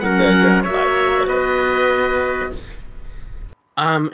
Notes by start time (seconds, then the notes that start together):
0.00 F#3 C#4 A#4 F#5
0.62 A#3 F#4 C#5 E5
1.26 B3 B4 D#5